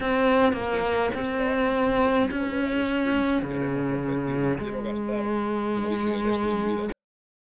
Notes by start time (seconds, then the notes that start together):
0.00 C4
0.52 A#3
1.14 C4
2.30 C#4
3.42 C#3
4.58 G#3